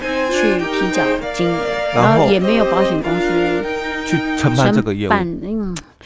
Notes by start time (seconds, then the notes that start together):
0.00 C4 D#4 C5 G#5
0.28 D4 F4
0.58 D#4 G4 A#4 G5
0.92 G#4 C5
1.19 A#3 A#4 D5 F5
2.39 C4 G4 C5 D#5
3.01 D4 F4 A#4 F5
3.61 D#4 G5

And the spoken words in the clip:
去提缴金额，然后也没有保险公司去承办这个业务，嗯，